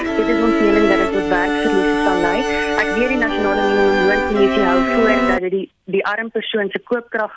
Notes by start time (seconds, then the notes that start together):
0.00 E4 E5
0.06 C#4 A4
1.10 D4 F#5
3.27 B3 G4 G5
4.32 C4 E5
4.87 B3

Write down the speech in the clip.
dit is ons mening dat dit tot werkverliese sal lei. Ek weet die nasionale minimumloonkommissie hou voor dat dit die die arm persoon se koopkrag